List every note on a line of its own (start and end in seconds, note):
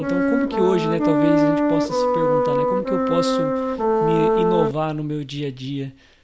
0.00 0.46 C#4
0.51 0.97 A3
0.97 1.88 D4
1.88 2.82 B3
2.83 3.77 C4
3.77 4.71 A3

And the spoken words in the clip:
Então como que hoje, né, talvez a gente possa se perguntar, né, como que eu posso me inovar no meu dia a dia?